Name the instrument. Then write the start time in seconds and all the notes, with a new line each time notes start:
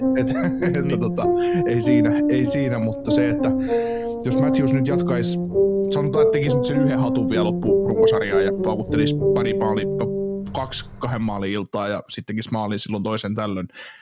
tuba
0.00 C4
0.60 F3
1.23 F4
1.83 D4
2.44 C#4
3.08 D4
3.38 C4
3.67 A#3
4.29 C4
4.88 F3
5.53 G3
6.13 A3
6.46 B3
6.73 C4
7.32 F3
7.66 G3
7.94 A3
8.30 G3
8.57 F#3
8.89 D3
9.19 G3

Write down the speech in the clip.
että, että niin. tota, ei, siinä, ei siinä, mutta se, että jos Matthews nyt jatkaisi sanotaan, että tekisi nyt sen yhden hatun vielä loppu runkosarjaa ja paukuttelisi pari maali, kaksi kahden maalin iltaa ja sitten tekisi maalin silloin toisen tällöin